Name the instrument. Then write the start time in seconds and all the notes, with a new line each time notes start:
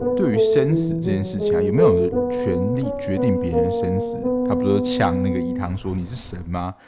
tuba
0.00 B3
0.33 A3
0.68 E3
1.04 F#3
1.38 G#3
1.75 A3
2.12 B3
2.82 C#4
3.16 B3
3.52 A#3
4.22 B3